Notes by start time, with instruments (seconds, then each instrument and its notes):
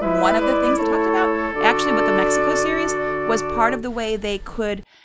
0.00 bassoon G#3, clarinet E4, oboe B4, flute E5
0.40 flute D5
0.77 bassoon A3, oboe A4, flute C#5
1.52 bassoon D3, clarinet F#4, flute D5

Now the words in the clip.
One of the things they talked about, actually, with the Mexico series, was part of the way they could